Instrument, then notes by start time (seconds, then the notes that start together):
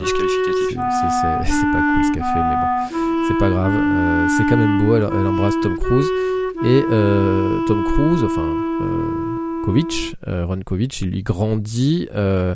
clarinet
0.00 F#4
0.73 B3
1.46 D4
2.17 B3
2.90 E4
3.59 D4
5.06 E4
5.80 F#4
6.54 E4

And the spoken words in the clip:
disqualificatif. C'est pas cool ce qu'elle fait, mais bon, c'est pas grave. c'est quand même beau. elle, embrasse Tom Cruise. Et euh, Tom Cruise, enfin euh, Kovic, euh, Ron Kovic, il, grandit